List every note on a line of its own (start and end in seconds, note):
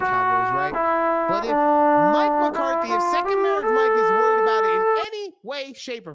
0.00 0.72 F#4
0.74 1.46 E4
1.46 2.53 D4
2.53 2.89 E4
2.89 3.25 F4
3.25 3.61 G4
3.62 5.04 A4